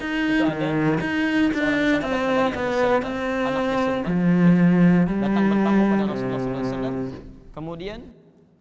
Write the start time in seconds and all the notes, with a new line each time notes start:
0.00 D#4
0.47 D#3
1.00 D#4
1.53 D4
2.02 C4
2.54 B3
3.02 C4
4.06 F3
5.07 G3
6.09 C3